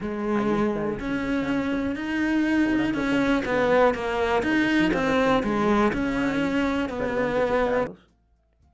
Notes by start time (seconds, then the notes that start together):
0.00 G#3
0.99 C#4
1.95 D#4
2.93 C#4
3.45 B3
3.94 A#3
4.42 D#4
4.93 C4
5.43 G#3
5.92 C#4
6.89 B3